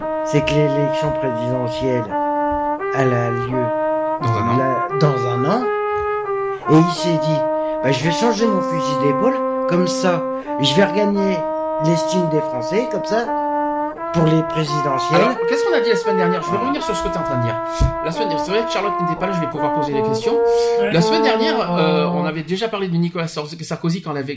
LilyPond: \new Staff \with { instrumentName = "trombone" } { \time 4/4 \tempo 4 = 86 dis'2. d'4 | g'4 dis'4 f'4 g'4 | gis'4 g'8 f'8 dis'4. d'8 | c'2. d'4 |
dis'2. d'4 | e'4 f'4 ais'4 a'8 f'8 | e'2 d'8 e'8 f'8 e'8 | d'8 a8 ais4 a4 f4 | }